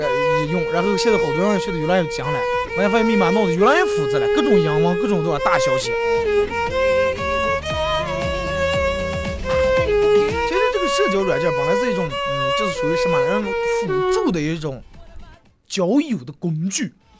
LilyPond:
\new Staff \with { instrumentName = "violin" } { \time 4/4 \tempo 4 = 134 b'4 ais'2.~ | ais'4 b'4 ais'2 | gis'1 | c''4 ais'4 gis'8 ais'8 c''4 |
cis''4 dis''4 cis''2~ | cis''4 c''4 gis'4 ais'8 b'8 | cis''4 b'2 cis''4~ | cis''8 b'4. ais'4 fis'4 | }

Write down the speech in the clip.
一用，然后现在好多人学的越来越精了，WiFi 密码弄得越来越复杂了，各种英文，各种对吧？大小写。个社交软件本来是一种，嗯，就是属于什么人辅助的一种交友的工具。